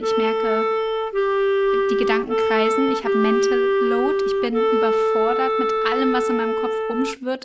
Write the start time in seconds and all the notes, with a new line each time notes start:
0.00 A4
1.12 G4
2.27 A4
3.03 G4
4.51 A4